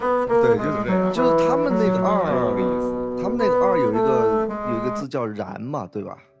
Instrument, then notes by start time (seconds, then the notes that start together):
bassoon
0.00 B3
0.28 A#3
0.57 G#3
0.86 F#3
1.14 E3
1.68 F#3
2.25 B2
3.37 B3
3.92 A3
4.47 G#3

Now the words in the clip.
对， 就是这样。就是他们那个二，一个意思。他们那个二有一个有一个字叫燃嘛，对吧？